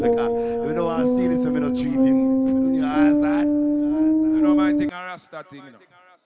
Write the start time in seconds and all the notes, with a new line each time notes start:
0.00 A#3
0.95 B3
1.93 C4
2.92 D4
3.90 D#4
4.39 D4